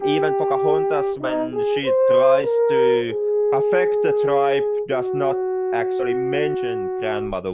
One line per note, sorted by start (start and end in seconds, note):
0.00 1.19 G4
1.20 1.51 D#4
1.52 1.82 G#4
1.83 2.42 C5
2.42 3.04 A#4
3.08 4.88 G#4
4.88 7.33 F#4